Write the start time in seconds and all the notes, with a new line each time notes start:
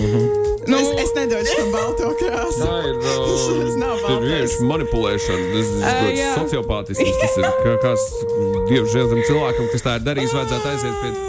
0.00 G#4
0.60 A#4
6.94 C5
8.11 A#4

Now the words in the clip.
Nu, es, es nedodu tam balto krāsu. Tā ir ir baltais. vienkārši manipulēšana. Tas ir uh, jā. sociopātisms. Tas ir kā, kāds dievžēl tam cilvēkam, kas tā ir darījis, vajadzētu aiziet pie,